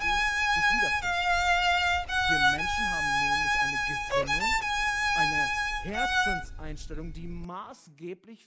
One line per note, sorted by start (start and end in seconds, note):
0.00 1.01 G#5
1.01 2.04 F5
2.08 2.58 F#5
2.58 4.10 G#5
4.10 4.23 C#5
4.27 4.40 G#5
4.40 4.61 A5
4.61 5.89 G#5
5.93 6.45 F#5